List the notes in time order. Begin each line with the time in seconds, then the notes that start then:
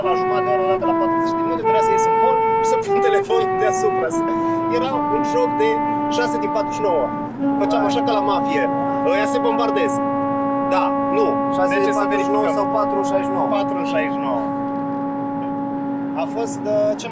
0.01 F#4
0.79 E4
1.62 A4
2.83 G4
3.24 F#4
4.06 E4
4.86 D4
7.31 C#4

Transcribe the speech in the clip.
la jumătate de oră, odată la 40 de minute trebuia să ies în hall și să pun telefonul deasupra. Era un joc de 6 din 49. Făceam așa ca la mafie. Ăia se bombardez. Da, nu. 6 de Mergeți să 49 verificăm. sau 4 în 69. 4 în 69. A fost uh, cea